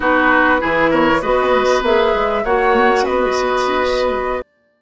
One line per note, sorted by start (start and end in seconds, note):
0.00 0.61 B3
0.00 0.59 D#4
0.00 0.60 F#4
0.00 0.93 B4
0.59 1.24 E3
0.59 1.20 E4
0.59 0.90 G#4
0.90 1.21 A#4
0.90 1.21 C#5
1.21 1.82 B3
1.21 1.82 F#4
1.21 2.44 B4
1.21 1.82 D#5
1.82 2.13 A#3
1.82 2.45 G#4
1.82 2.44 E5
2.14 2.44 G#3
2.44 3.05 A#3
2.44 4.42 F#4
2.44 3.03 C#5
2.44 3.05 F#5
3.03 4.42 B3
3.03 4.41 B4
3.03 4.42 D#5